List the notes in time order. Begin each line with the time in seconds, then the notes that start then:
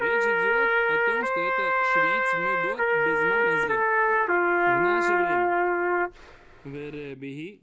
0.00 A#4
1.22 C5
2.78 A#4
3.69 A4
4.28 F4